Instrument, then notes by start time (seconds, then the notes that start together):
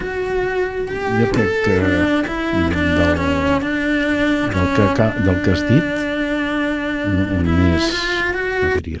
cello
0.00 F#4
0.88 G4
1.37 A4
1.80 D4
2.27 E4
2.74 D4
3.16 C#4
3.61 D4
4.52 C#4
4.96 D4
7.45 E4
7.90 F4
8.34 F#4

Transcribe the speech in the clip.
Jo crec que mm, del, del, que, del que has dit, el més, no diria